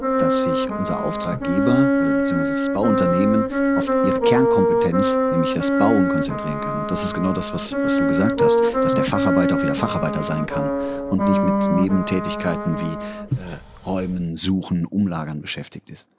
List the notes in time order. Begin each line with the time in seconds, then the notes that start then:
0.00 C4
0.68 G#3
1.39 C#4
2.81 C4
3.49 C#4
3.86 C4
4.20 A#3
4.90 C4
5.57 C#4
6.28 G#3
7.70 C#4
8.36 A#3
8.72 C4
9.11 C#4
9.77 G#3
10.48 C#3
11.17 G3
11.87 G#3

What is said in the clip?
dass sich unser Auftraggeber oder beziehungsweise das Bauunternehmen auf ihre Kernkompetenz, nämlich das Bauen, konzentrieren kann. Und das ist genau das, was, was du gesagt hast, dass der Facharbeiter auch wieder Facharbeiter sein kann und nicht mit Nebentätigkeiten wie äh, Räumen, Suchen, Umlagern beschäftigt ist.